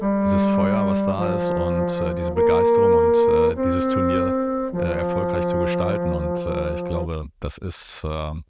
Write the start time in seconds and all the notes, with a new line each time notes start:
0.00 G3
1.17 F3
2.34 A#3
3.55 C4
4.72 F3